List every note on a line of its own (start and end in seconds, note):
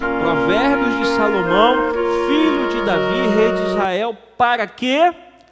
0.00 0.96 A#2
0.00 1.42 C#4
0.00 1.93 F4
0.00 1.44 A#4
1.00 2.44 A#3
1.44 1.92 D#4
1.44 1.93 C5
1.94 2.90 F4
1.94 3.85 A#4
1.94 2.90 C#5
2.44 2.87 G#3
2.87 3.84 F#3
2.87 3.85 F#4
2.87 3.85 D#5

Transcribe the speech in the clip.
Provérbios de Salomão, filho de Davi, rei de Israel, para quê?